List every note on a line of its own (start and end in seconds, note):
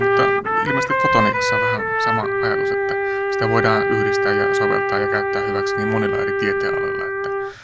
0.00 0.43 G4
0.44 0.65 A4
0.65 0.88 B4
0.89 1.33 C5
1.33 1.77 B4
1.78 2.22 A4
2.22 7.56 G4